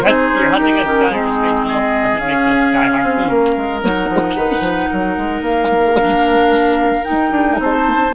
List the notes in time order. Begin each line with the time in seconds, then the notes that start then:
0.00 C4 D#4 G#4 C5
0.33 C#4
0.57 D#4 G4 A#4
0.83 D#3 C#4
1.09 G#3 C4 D#4 G#4
1.67 G#4 D#5
2.18 C#4 F5
3.02 C4
3.28 A#3 A#4
3.56 G#3
3.82 F#3 D#4 F#5
4.08 F3
4.35 D#3 B4
4.59 F3
4.90 F#3 A#4
5.17 G#3
5.41 A#3 F5
5.98 D4
7.03 D#4 G5
7.10 D#4
7.30 D4
7.59 C4 C5 A5